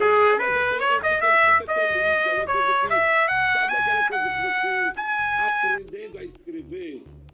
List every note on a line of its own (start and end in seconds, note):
0.00 0.38 G#4
0.38 0.79 B4
0.79 1.00 C#5
1.02 1.20 D#5
1.20 1.61 E5
1.67 2.46 D#5
2.46 2.87 C#5
2.89 3.28 E5
3.28 3.69 F#5
3.69 4.10 G#5
4.11 4.94 F#5
4.96 5.78 G#5